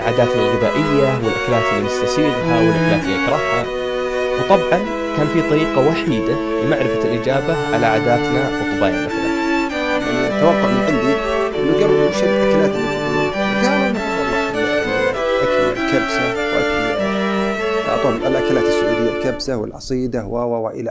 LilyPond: <<
  \new Staff \with { instrumentName = "violin" } { \time 4/4 \tempo 4 = 99 dis''4 e''4 fis''8 e''8 dis''4 | gis''4 fis''8 e''8 dis''2 | e''2 cis''2 | fis''2~ fis''8. g''16 a''4 |
g''8 fis''8 e''2 d''4~ | d''4 a''4 g''4 a''4 | fis''4 e''4 g''4 f''4 | e''2 d''2 | }
  \new Staff \with { instrumentName = "violin" } { \time 4/4 b'2 cis''4 b'4~ | b'4 cis''4 b'2~ | b'2 a'2~ | a'1 |
d''2 cis''4 a'4 | b'4 d''2 e''4 | d''8 c''8 b'4 e''4 d''4~ | d''4 cis''4 a'2 | }
  \new Staff \with { instrumentName = "viola" } { \time 4/4 fis'4 gis'4 fis'2 | e'8 dis'8 cis'8 fis'2~ fis'8 | e'1 | d'2. e'4 |
d'4 b'4 a'8 g'8 fis'4 | g'4. fis'8 b'4 a'4~ | a'4 g'8 fis'8 e'8 a'4. | ais'4 a'8 g'8 f'2 | }
  \new Staff \with { instrumentName = "cello" } { \time 4/4 b4 gis4 ais4 b4 | e4 ais4 b2 | gis2 a2 | d2 d'4 cis'4 |
b8 a8 g4 a4 d4 | g4 d4 g4 cis'4 | d'8 b8 e'8 d'8 cis'4 d'4 | g4 a4 d'2 | }
>>